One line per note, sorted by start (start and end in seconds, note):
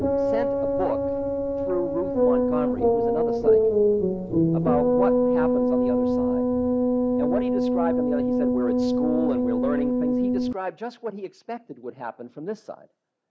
0.00 2.14 C#4
2.14 2.76 B3
2.80 3.42 A#3
3.43 3.70 A3
3.70 4.00 G#3
4.00 4.31 F#3
4.32 4.63 E3
4.65 10.53 B3